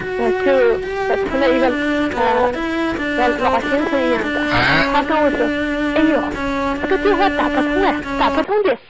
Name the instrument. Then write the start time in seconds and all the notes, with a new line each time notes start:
cello
0.00 F#4
0.83 G4
1.29 E4
1.68 D4
2.12 B3
2.54 E4
2.97 D4
3.39 C4
3.61 D4
3.78 E4
4.22 D4
4.66 C#4
5.03 D4
6.35 C#4
6.76 D4
8.03 C#4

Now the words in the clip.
呃，就呃出来一个呃呃老先生一样的，哎他跟我说，哎呦，这个电话打不通哎，打不通的。